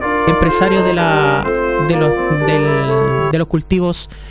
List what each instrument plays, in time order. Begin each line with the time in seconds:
0.00 tuba D4, trombone F4, horn A#4, trumpet D5
0.27 tuba D#4
0.48 tuba F4, horn A4, trumpet C5
0.74 tuba F3, trombone D#4
0.95 tuba G3, trombone D4, horn G4, trumpet A#4
1.41 tuba A3, trombone C4, horn F4, trumpet C5
1.92 tuba A#3, trombone A#3, trumpet D5
2.15 trombone C4
2.37 tuba G3, trombone D4, horn A#4
2.63 trombone E4
2.85 tuba A3, horn A4, trumpet C#5
3.09 horn G4